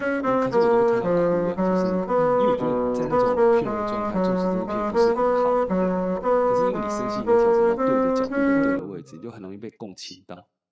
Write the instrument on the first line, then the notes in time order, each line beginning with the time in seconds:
bassoon
0.00 C#4
0.22 C4
0.51 A#3
1.02 F3
1.56 F#3
2.06 B3
2.57 B2
3.09 B3
3.35 A#3
3.65 G#3
4.13 F#3
4.67 G#3
4.93 A#3
5.14 B3
5.68 F#3
6.22 B3
6.72 G#3
7.25 A#3
7.76 C4
8.29 C#4